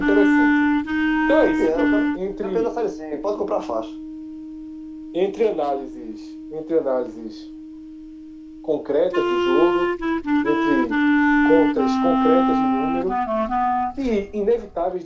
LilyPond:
\new Staff \with { instrumentName = "clarinet" } { \time 4/4 \tempo 4 = 138 d'2 dis'2 | d'4 dis'2.~ | dis'1~ | dis'1~ |
dis'1~ | dis'4 f'2 e'8 d'8 | e'4 d'2 c'4~ | c'2 b8 a8 b4 | }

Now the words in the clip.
interessante. Então é isso. Campeão, entre, Campeão da Série C. Pode comprar faixa. entre análises, entre análises concretas do jogo, entre contas concretas de número e inevitáveis